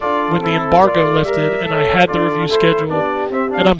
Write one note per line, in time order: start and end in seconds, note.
0.00 0.38 D4
0.00 0.42 F4
0.00 0.82 A4
0.00 0.40 D5
0.38 0.79 C4
0.38 0.83 E4
0.38 0.85 A4
0.81 1.01 A#3
0.81 1.26 F4
0.81 1.67 D5
0.81 1.23 D5
1.02 1.22 A3
1.23 1.62 G3
1.23 1.65 A#4
1.23 2.05 E5
1.62 2.04 A3
1.62 2.06 A4
1.62 2.06 C#5
2.06 2.47 D4
2.06 2.48 F4
2.06 2.88 A4
2.06 2.48 D5
2.47 2.89 A3
2.47 2.89 E4
2.47 2.89 C5
2.89 3.29 B3
2.89 3.30 D4
2.89 3.71 G4
2.89 3.30 D5
3.29 3.71 C4
3.29 3.49 C4
3.29 3.52 E5
3.49 3.70 D4
3.49 3.71 F5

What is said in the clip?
when the embargo lifted, and I had the review scheduled. And I'm